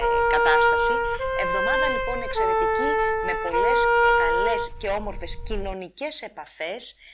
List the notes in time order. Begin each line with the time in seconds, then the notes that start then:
0.00 A#4
1.19 C5
2.35 A4
3.51 A#4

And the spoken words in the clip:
ε, κατάσταση. Εβδομάδα λοιπόν εξαιρετική με πολλές καλές και όμορφες κοινωνικές επαφές,